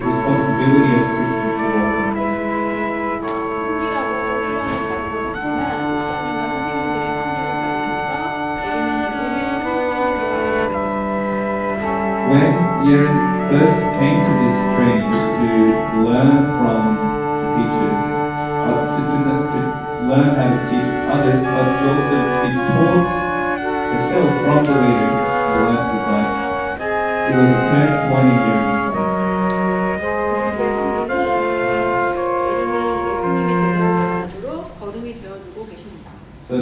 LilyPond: <<
  \new Staff \with { instrumentName = "trumpet" } { \time 4/4 \tempo 4 = 56 cis''4. d''8 e''4 cis''4~ | cis''4 fis''2.~ | fis''2 e''2 | d''8 e''2~ e''8 fis''4~ |
fis''1 | gis''2 fis''4 f''4 | fis''4 gis''8 fis''8 f''4 dis''4~ | dis''4 f''4 cis''4 c''4 | }
  \new Staff \with { instrumentName = "saxophone" } { \time 4/4 a'2 b'4 a'4~ | a'1~ | a'4 b'2 a'4~ | a'4 b'4 a'2~ |
a'1 | d''4 cis''4 a'8 b'8 cis''4~ | cis''4 dis''4~ dis''16 cis''4.~ cis''16 | c''8 ais'8 c''4. ais'4 a'8 | }
  \new Staff \with { instrumentName = "saxophone" } { \time 4/4 e'1~ | e'4 d'2.~ | d'2. cis'4 | d'2 cis'4 d'4~ |
d'2. fis'4~ | fis'4 f'4 fis'4 gis'4 | cis'4 gis'2 ais'4 | gis'8 fis'8 f'2. | }
  \new Staff \with { instrumentName = "cello" } { \time 4/4 a,4 a4 gis4 a4~ | a4 d2. | d'8 cis'8 b8 a8 g2 | fis4 g4 a4 d4~ |
d2. d'4 | cis'8 b8 cis'8 d'4. cis'8 b8 | ais4 c'4 cis'4 fis4 | gis4 a4 ais4 f4 | }
>>